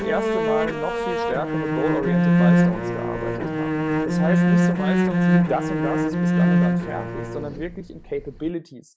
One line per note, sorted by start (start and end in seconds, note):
0.00 0.68 A3
0.70 1.35 A#3
1.35 2.03 D#3
2.05 2.71 F3
2.71 3.40 A#2
3.43 4.08 D#3
4.08 4.76 F3
4.77 5.11 F#3
5.11 5.45 F3
5.46 6.12 D#3
6.12 6.80 F3
6.82 7.50 A#2